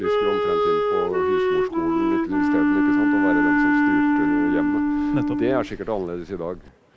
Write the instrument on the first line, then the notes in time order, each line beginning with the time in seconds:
clarinet
0.00 G#4
1.10 F#4
1.70 E4
2.28 D4